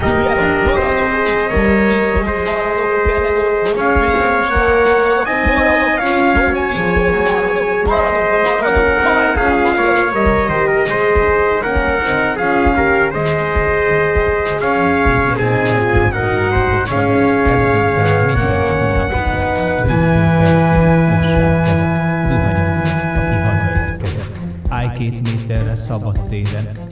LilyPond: <<
  \new Staff \with { instrumentName = "trumpet" } { \time 4/4 \tempo 4 = 80 dis''1~ | dis''4 f''4 fis''4 gis''4 | f''8. gis''4.~ gis''16 dis''4 fis''8~ | fis''8 f''4 dis''2 fis''8~ |
fis''8 f''4 dis''2 f''8~ | f''8 gis''4 fis''4 f''4.~ | f''8 fis''2 gis''4.~ | gis''1 | }
  \new Staff \with { instrumentName = "trumpet" } { \time 4/4 ais'4 c''4 cis''4 c''4~ | c''4 cis''2 dis''4 | cis''2~ cis''8 c''4 ais'8~ | ais'8 gis'8 cis''4 c''16 ais'16 c''4 ais'8~ |
ais'8 gis'8 ais'8 c''2 cis''8~ | cis''8 gis'4 ais'8 c''8 cis''4.~ | cis''4. b'2~ b'8~ | b'1 | }
  \new Staff \with { instrumentName = "horn" } { \time 4/4 g'4. gis'8 ais'4 gis'4~ | gis'2 ais'4 dis'4 | f'8 fis'8 gis'2~ gis'8 cis'8 | dis'8 f'4 ais'8 g'8 gis'4 cis'8 |
dis'8 f'8 g'8 gis'2~ gis'8~ | gis'8 dis'8 f'8 fis'4 gis'4.~ | gis'8 cis'4 dis'4 e'4.~ | e'1 | }
  \new Staff \with { instrumentName = "double bass" } { \time 4/4 dis'8 d'8 c'4 g4 gis4~ | gis4 cis'8 c'8 ais4 c'4 | cis'4 f8 fis4 gis4 ais8 | c'8 cis'8 ais8 g8 dis8 gis4 ais8 |
c'8 cis'4 gis2 cis'8~ | cis'8 c'4 dis'4 cis'4. | b8 ais4 b4 e4.~ | e1 | }
>>